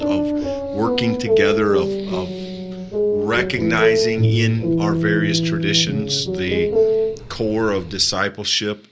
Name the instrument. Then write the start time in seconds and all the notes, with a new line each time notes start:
tuba
0.00 D4
0.42 C#4
0.84 B3
1.26 A3
1.68 G3
2.09 F#3
2.92 G#3
3.35 F#3
3.58 E3
3.77 A3
4.17 A2
4.62 E3
5.87 C#3
6.25 F#3
6.50 G#3
6.72 A3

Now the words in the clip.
of working together, of, of recognizing in our various traditions the core of discipleship